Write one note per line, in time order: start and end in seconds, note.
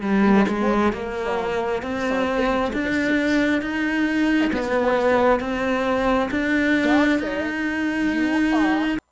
0.00 0.45 G3
0.47 0.92 G#3
0.92 1.82 A#3
1.82 2.72 C4
2.72 3.61 D4
3.61 4.51 D#4
4.53 5.40 B3
5.40 6.29 C4
6.31 7.19 D4
7.19 8.98 D#4